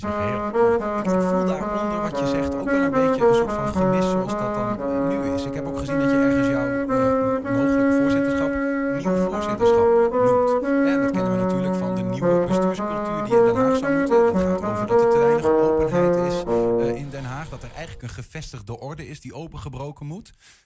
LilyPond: \new Staff \with { instrumentName = "bassoon" } { \time 4/4 \tempo 4 = 113 gis4 ais8 gis8 fis4 gis4 | cis4 cis'8 c'8 ais8 gis8 fis4 | gis4 cis2 cis'4~ | cis'4 c'4 cis'2~ |
cis'4 fis8 gis8 ais4 b4 | cis'4 fis2 f8 fis8 | gis4 ais8 c'8 cis'8 ais8 fis8 gis8 | ais4 dis4 f4 ais,4 | }